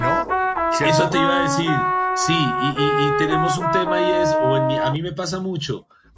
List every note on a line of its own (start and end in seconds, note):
0.00 0.26 E4
0.29 0.56 F#4
0.56 0.82 E4
0.82 1.10 D#4
1.12 1.65 C#4
1.65 2.75 F#4
2.76 3.30 G#4
3.30 3.57 F#4
3.60 3.85 E4
3.85 4.95 D#4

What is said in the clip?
¿no? ¿Cierto? Eso te iba a decir, sí, y, y- y tenemos un tema y es, o en mi- a mí me pasa mucho,